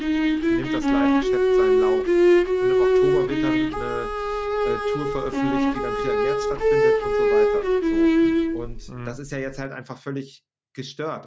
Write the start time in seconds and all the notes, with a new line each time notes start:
0.00 D#4
0.42 E4
0.63 D#4
0.82 C#4
1.22 F#4
2.06 F4
2.45 F#4
3.29 D#4
3.71 G#4
5.33 C#4
5.74 G#4
6.60 A4
7.00 G#4
7.62 F#4
7.81 E4